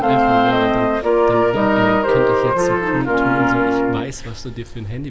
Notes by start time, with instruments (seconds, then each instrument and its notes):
0.00 bassoon A3, clarinet C4, oboe C5, flute F5
0.51 flute D#5
1.01 bassoon A#3, clarinet F4, oboe A#4, flute D5
1.52 bassoon G3, clarinet D#4, flute D#5
2.02 bassoon D#3, clarinet G4, flute C5
2.54 bassoon F3, clarinet F4, oboe A4
2.81 clarinet D#4
3.04 bassoon A#2, clarinet C#4, oboe F4, flute A#4